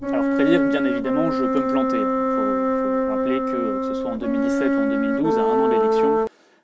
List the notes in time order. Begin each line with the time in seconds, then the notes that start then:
0.00 C#4
1.02 C4
4.19 C#4
5.22 A3